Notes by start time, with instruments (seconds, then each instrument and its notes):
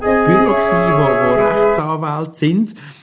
0.00 tuba C4, trombone G#4, flute D#5 G#5
0.45 tuba C#4, flute C#5 E5
1.34 tuba G#3, flute B4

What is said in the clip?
Büro gewesen, wo, wo Rechtsanwälte sind.